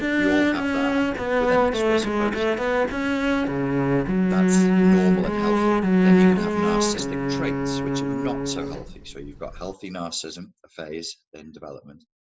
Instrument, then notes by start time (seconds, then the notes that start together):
cello
0.00 D4
0.55 C#4
1.18 B3
1.73 A3
2.03 G#3
2.34 A3
2.57 B3
2.91 C#4
3.47 C#3
4.07 F#3
5.25 G#3
5.83 F#3
6.36 G#3
6.98 C#3